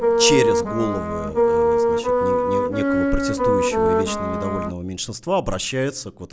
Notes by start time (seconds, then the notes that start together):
0.00 A#3
0.63 G#3
1.34 A#3
2.02 B3
2.70 C#4
3.36 B3
3.70 A3
4.04 G#3